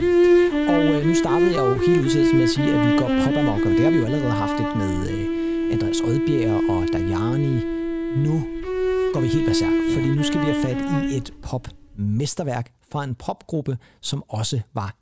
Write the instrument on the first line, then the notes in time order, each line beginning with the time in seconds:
viola
0.00 F4
0.50 D4
1.01 E4
1.28 F4
1.53 G4
1.78 F4
2.04 E4
2.56 D4
3.04 C4
3.29 D4
3.55 E4
4.06 D4
5.08 E4
8.63 F#4
9.15 E4
10.17 D4
10.71 C#4